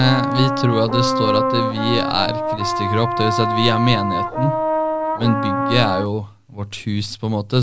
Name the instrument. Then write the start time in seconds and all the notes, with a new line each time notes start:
trombone
0.00 C#4
0.89 C4
1.73 C#4
2.15 D#4
2.58 F4
4.34 D#4
5.22 C#4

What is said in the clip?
vi tror at det står at vi er Kristi kropp, dvs. Si at vi er menigheten. Men bygget er jo vårt hus, på en måte.